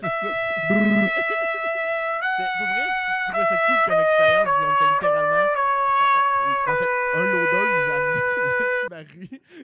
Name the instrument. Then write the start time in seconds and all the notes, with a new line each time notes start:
trumpet
0.03 E5
2.21 F#5
3.33 E5
3.89 D#5
4.45 C#5
5.02 D5
5.55 C#5
6.66 B4